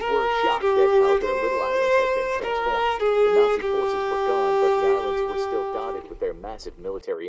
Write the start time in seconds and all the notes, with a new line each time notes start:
0.00 A#4
0.61 G4
1.21 C5
2.43 A#4
2.99 G#4
3.61 G4